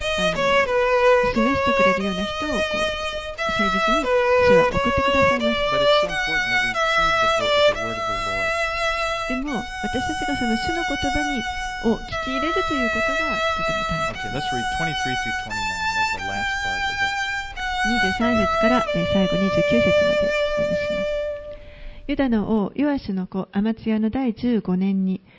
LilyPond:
\new Staff \with { instrumentName = "violin" } { \time 4/4 \tempo 4 = 89 dis''8 cis''8 b'4 cis''4 dis''4~ | dis''4 e''4 b'4 cis''4 | d''4 fis''4 e''4 d''8 e''8~ | e''2 fis''2~ |
fis''2 e''2~ | e''4 fis''2 a''4 | g''2 fis''4 e''4 | d''1 | }